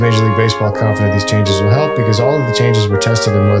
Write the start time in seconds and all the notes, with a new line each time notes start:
0.00 C#4 F4 G#4 C#5
0.71 C4 D#4 D#5
1.45 G3 A#4 C#5
2.16 G#3 G#4 C5
2.88 A#3 G4 A#4 C#5
3.26 G#4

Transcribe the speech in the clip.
Major League Baseball confident these changes will help? Because all of the changes were tested in more